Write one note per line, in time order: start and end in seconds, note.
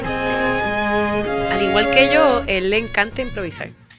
0.00 0.60 C4
0.00 2.44 G#4
0.00 1.84 D#5
0.00 1.24 G#5
0.64 1.24 G#3
1.26 2.46 C#4
1.26 2.46 F5
1.84 2.44 C#5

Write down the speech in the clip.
Este, al igual que yo, él le encanta improvisar.